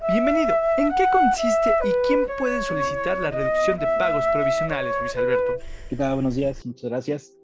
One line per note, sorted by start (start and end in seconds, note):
0.00 0.89 E5
0.89 1.35 F#5
1.36 1.80 E5
1.80 2.26 B4
2.27 3.30 C#5
3.30 3.75 D#5
3.77 4.68 E5
4.68 5.14 C#5
5.14 5.60 B4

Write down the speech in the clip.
Bienvenido. ¿En qué consiste y quién puede solicitar la reducción de pagos provisionales, Luis Alberto? ¿Qué tal? Buenos días, muchas gracias.